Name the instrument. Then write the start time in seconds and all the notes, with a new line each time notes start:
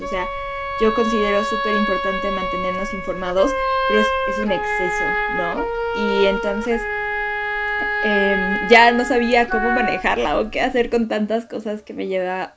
oboe
0.00 C#5
3.36 C5
4.46 G#4
5.56 A#4
6.70 G#4
9.48 F#4